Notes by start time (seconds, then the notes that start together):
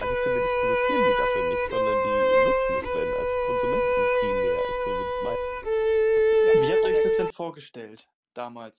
0.00 B4
1.70 C5
2.84 B4
5.63 A4